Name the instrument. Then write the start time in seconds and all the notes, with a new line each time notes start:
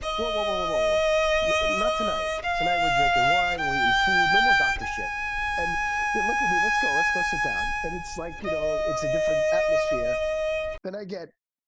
violin
0.02 D#5
2.43 F5
3.57 G5
4.80 G#5
8.44 D#5